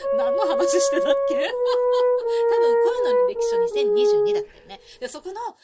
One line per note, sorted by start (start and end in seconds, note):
0.00 1.48 C#5
1.49 2.22 B4
2.22 2.95 A#4
2.95 3.32 B4
3.35 3.70 A#4
3.70 4.44 G#4